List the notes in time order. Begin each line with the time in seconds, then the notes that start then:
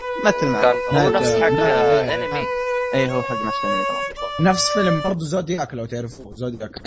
0.00 B4
1.00 A4
2.07 B4
3.08 C#5
4.16 D5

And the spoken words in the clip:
مثل كان معروف هو نفس حق لا، آه، إيه، Enemy اي هو حق نفس ال Enemy تمام بالضبط. نفس فيلم برضه Zodiac لو تعرفوه Zodiac.